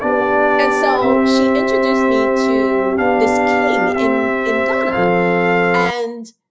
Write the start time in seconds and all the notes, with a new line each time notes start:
0.00 B3 D4 G4 D5
1.01 C4 E5
2.96 B3 D4 F5
3.94 C4 E5
4.92 F3 A4 F5